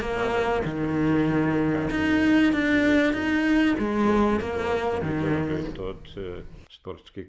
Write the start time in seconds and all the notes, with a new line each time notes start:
0.00 A#3
0.64 D#3
1.90 D#4
2.52 D4
3.13 D#4
3.78 G#3
4.40 A#3
5.01 D#3